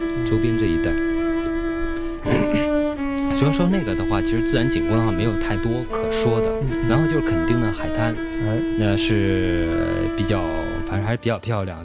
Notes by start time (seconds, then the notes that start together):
0.00 E4
2.24 D4
2.96 C#4
3.71 E4
5.89 A3
6.69 E4
7.77 D#4
8.15 E4